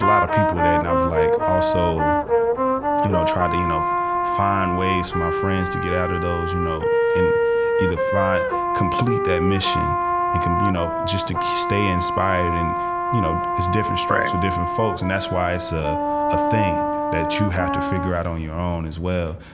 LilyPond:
\new Staff \with { instrumentName = "trombone" } { \time 4/4 \tempo 4 = 106 f'8 dis'8 d'8 c'8 ais8 dis'4 d'8 | ais8 c'8 d'8 dis'8 f'2~ | f'4 g'2. | ais'2 c''4 f'4 |
g'4 f'2 e'4 | f'1~ | f'2~ f'8 e'4. | d'2. cis'4 | }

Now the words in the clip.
a lot of people that, and I've like also, you know, tried to you know find ways for my friends to get out of those, you know, and either find complete that mission and can you know just to stay inspired and you know it's different strokes right. for different folks. And that's why it's a a thing that you have to figure out on your own as well